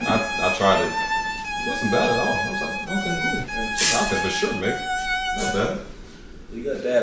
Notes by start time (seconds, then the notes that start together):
0.00 G#5
0.59 A5
1.44 G#5
2.86 F#5
3.47 G#5
4.62 F#5